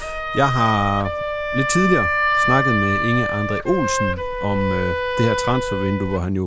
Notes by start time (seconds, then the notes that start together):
0.00 D#5
1.03 D5
3.64 C5
4.16 B4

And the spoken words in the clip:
Jeg har lidt tidligere snakket med Inge Andre Olsen om øh, det her transfervindue, hvor han jo